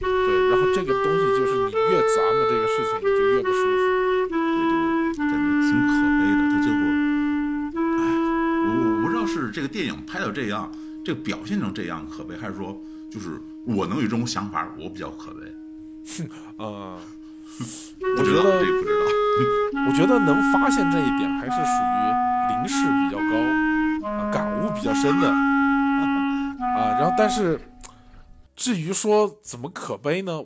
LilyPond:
\new Staff \with { instrumentName = "clarinet" } { \time 4/4 \tempo 4 = 70 fis'4 g'4 a'4. g'8 | fis'4 e'4 d'2~ | d'4 e'2 dis'4~ | dis'1~ |
dis'1~ | dis'4 fis'4 gis'4 cis'4~ | cis'4 b4. cis'8 dis'4 | gis4 cis'2 b4 | }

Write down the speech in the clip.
对，然后这个东西就是你越琢磨这个事情，你就越不舒服。对，就感觉挺可悲的。他最后，哎，我我不知道是这个电影拍到这样，这个表现成这样可悲，还是说就是我能有这种想法，我比较可悲。啊、不知道我觉得这个不知道。我觉得能发现这一点，还是属于灵视比较高啊，感悟比较深的啊。然后，但是至于说怎么可悲呢？